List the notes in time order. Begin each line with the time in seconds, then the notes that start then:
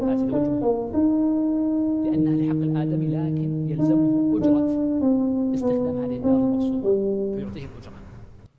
0.00 C4
0.31 D4
0.61 A#3
0.93 D#4
2.12 D#3
3.78 D#4
4.41 D4
5.01 C4
5.61 B3
6.23 C4
6.82 G3